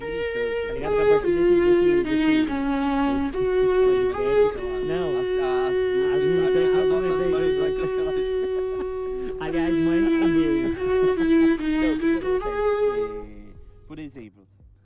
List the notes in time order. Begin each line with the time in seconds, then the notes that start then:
0.00 A#4
0.84 G#4
1.24 F4
2.04 D#4
2.48 C#4
3.33 F#4
4.13 G#4
4.57 F#4
9.52 E4
10.76 F#4
11.16 E4
11.58 D#4
12.00 E4
12.22 F#4
12.40 G#4